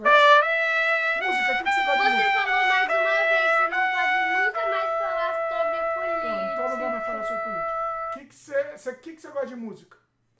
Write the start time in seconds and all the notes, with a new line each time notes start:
0.04 D5
0.42 E5
1.21 F#5
1.65 G5
2.46 F#5
2.88 E5
3.71 F#5
4.53 E5